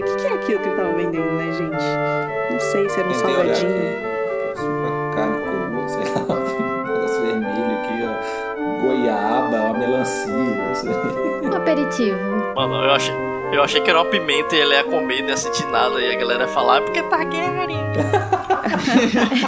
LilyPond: <<
  \new Staff \with { instrumentName = "trumpet" } { \time 4/4 \tempo 4 = 105 d''2 e''4 f''4 | e''4 d''4 e''2 | d''2. e''4 | fis''4 g''2 fis''4 |
a''4 g''4 e''4 f''8 e''8 | d''2 c''2 | f''8 dis''8 cis''4 dis''4 cis''4 | dis''8 cis''8 c''4 cis''4 dis''4 | }
  \new Staff \with { instrumentName = "horn" } { \time 4/4 b'4 a'4 b'8 cis''8 d''4 | cis''4 d''2 cis''4 | a'2 g'2 | a'4 b'4 a'2~ |
a'4 g'2 c''4~ | c''4 b'4 g'2 | c''4 ais'16 c''16 ais'4 a'8 ais'4~ | ais'4 gis'2. | }
  \new Staff \with { instrumentName = "trombone" } { \time 4/4 g'4 d'4 g'4 a'4~ | a'8 g'8 f'4 ais'4 a'8 g'8 | f'4. e'8 d'4 c'4~ | c'4 d'4 e'4 d'4~ |
d'2 c'8 d'8 c'4 | a'4 g'8 f'8 dis'4. d'8 | c'4 f'4 dis'4 f'4 | dis'2 cis'2 | }
  \new Staff \with { instrumentName = "tuba" } { \time 4/4 g4. fis8 e4 d4 | a4 ais8 a8 g4 a4 | d4 d'8 c'8 b4 c'4 | a4 b4 cis'4 d'4~ |
d'4 b4 c'8 b8 a8 g8 | f4 g4 c4 c'8 ais8 | a4 ais4 c'4 ais8 gis8 | g4 gis8 fis8 f8 cis8 gis,4 | }
>>